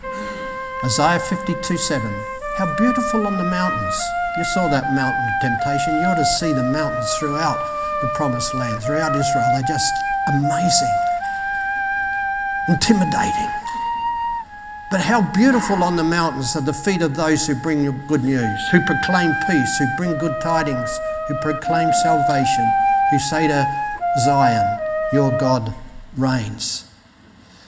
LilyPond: \new Staff \with { instrumentName = "flute" } { \time 4/4 \tempo 4 = 75 c''2. d''4 | dis''4 f''4 g''4 f''4 | dis''4 d''2 dis''8 f''8 | g''4 f''4 g''2 |
gis''4 ais''4 gis''2~ | gis''2. g''4~ | g''4 dis''2 f''4 | g''4 gis''4 f''4 dis''4 | }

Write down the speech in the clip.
Isaiah 52:7. How beautiful on the mountains. You saw that mountain of temptation. You ought to see the mountains throughout the promised land, throughout Israel. They're just amazing, intimidating. But how beautiful on the mountains are the feet of those who bring good news, who proclaim peace, who bring good tidings, who proclaim salvation, who say to Zion, Your God reigns.